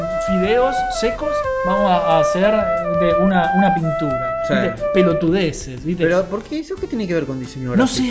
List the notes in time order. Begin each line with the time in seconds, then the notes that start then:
0.00 E5
0.46 F#5
0.93 E5
1.20 D5
1.43 C5
1.91 D5
2.40 E5
2.83 D5
3.32 G5
3.81 E5
4.79 D5